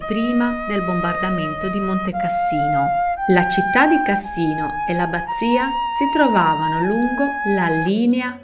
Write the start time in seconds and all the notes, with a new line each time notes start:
0.00 D#5
2.12 F5
3.16 G5
4.22 G#5
5.26 A#5
6.83 G#5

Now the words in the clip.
prima del bombardamento di Monte Cassino. La città di Cassino e l'abbazia si trovavano lungo la linea